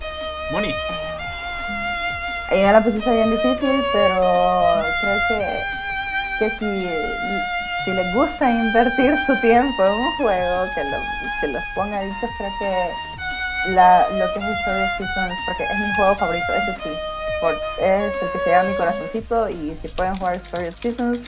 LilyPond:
\new Staff \with { instrumentName = "violin" } { \time 4/4 \tempo 4 = 100 dis''2 f''2~ | f''4 dis''4 cis''4 dis''4 | f''4 g''2 f''4~ | f''2 g''2 |
ais''4 gis''2. | ais''2 fis''4 dis''4 | f''4 fis''8 ais''8 gis''4 f''4 | dis''2 cis''2 | }